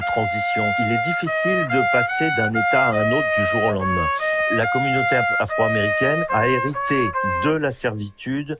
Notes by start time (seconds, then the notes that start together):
0.00 F5
1.25 D#5
1.69 F5
2.08 F#5
2.54 F5
2.92 D#5
3.79 C#5
4.19 D#5
4.62 F5
5.48 D#5
6.28 C5
6.73 C#5
7.13 C5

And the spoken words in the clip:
transition. Il est difficile de passer d'un état à un autre du jour au lendemain. La communauté afro-américaine a hérité de la servitude